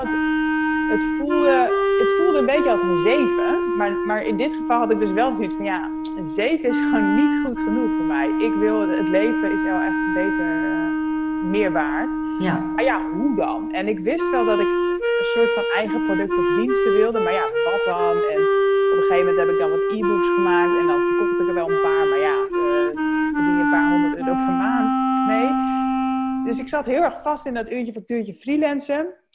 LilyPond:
\new Staff \with { instrumentName = "clarinet" } { \time 4/4 \tempo 4 = 72 dis'4. f'8 g'4 f'4~ | f'4 dis'2. | d'4 dis'2.~ | dis'1~ |
dis'4 f'4 ais'4 dis'8 f'8 | g'8 a'8 ais'8 gis'8 g'2 | f'2 g'4 f'8 dis'8 | d'4 c'2. | }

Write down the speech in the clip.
Het, het voelde, het voelde een beetje als een 7. Maar, maar in dit geval had ik dus wel zoiets van ja, een 7 is gewoon niet goed genoeg voor mij. Ik wil, het leven is wel echt beter, uh, meer waard. Ja. Maar ja, hoe dan? En ik wist wel dat ik een soort van eigen product of diensten wilde. Maar ja, wat dan? En op een gegeven moment heb ik dan wat e-books gemaakt. En dan verkocht ik er wel een paar. Maar ja, uh, verdien je een paar honderd euro per maand mee. Dus ik zat heel erg vast in dat uurtje factuurtje freelancen.